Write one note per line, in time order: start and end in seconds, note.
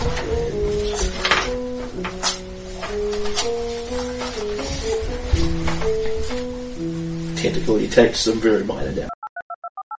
0.00 0.24 B3
0.26 0.50 A#3
0.50 0.97 G#3
0.97 1.44 F#3
1.44 1.92 B3
1.94 2.87 F#3
2.87 3.36 G#3
3.42 3.88 A#3
3.88 4.34 B3
4.34 4.57 G#3
4.57 4.81 C#4
4.81 5.06 A3
5.07 5.32 B3
5.33 5.80 E3
5.80 6.28 A3
6.28 6.76 B3
6.76 7.73 E3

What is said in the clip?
And tentacly takes some very minor damage.